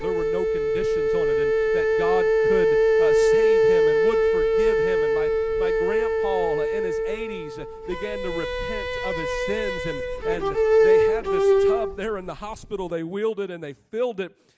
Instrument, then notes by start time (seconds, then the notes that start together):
viola
0.00 A4
7.90 B4
10.21 A4
10.40 G4
10.54 A4
11.24 G4